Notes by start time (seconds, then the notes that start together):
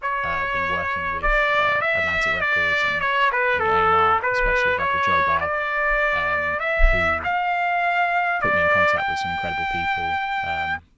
0.02 C#5
1.22 D5
1.81 E5
2.40 D5
3.00 C#5
3.32 B4
3.59 A4
4.22 B4
4.78 C#5
5.39 D5
6.59 E5
7.24 F5
8.41 D5
8.97 G5